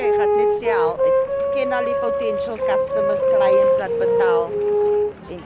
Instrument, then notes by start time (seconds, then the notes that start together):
horn
0.00 G#4
0.62 A#4
0.97 C5
1.26 C#5
2.57 C5
2.87 C#5
3.19 C5
3.86 A#4
4.47 G#4